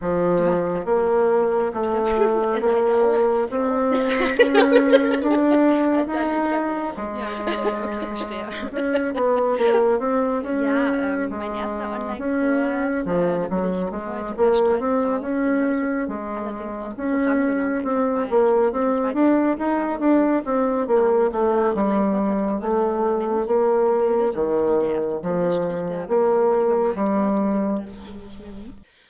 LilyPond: \new Staff \with { instrumentName = "bassoon" } { \time 4/4 \tempo 4 = 69 f4 ais4 a4 ais4 | c'4 cis'4 d'4 dis'4 | gis2 cis'8 b8 ais8 c'8 | cis'4 gis4 cis'4 f8 fis8 |
gis8 ais8 c'8 cis'4 gis4 cis'8~ | cis'8 c'8 ais8 c'8 d'8 dis'8 d'8 c'8 | ais8 a8 g4 a4 ais4 | dis4 f4 ais4 g4 | }